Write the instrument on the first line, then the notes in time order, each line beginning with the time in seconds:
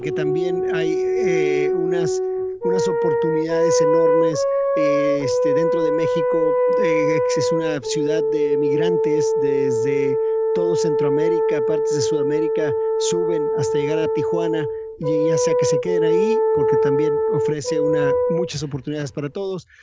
horn
0.00 F#4
2.61 A#4
3.47 B4
4.32 C#5
5.20 B4
7.82 A4
15.02 B4
15.84 A4
17.64 B4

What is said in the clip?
que también hay eh, unas unas oportunidades enormes este, dentro de México. Eh, es una ciudad de migrantes desde todo Centroamérica, partes de Sudamérica, suben hasta llegar a Tijuana ya sea que se queden ahí porque también ofrece una muchas oportunidades para todos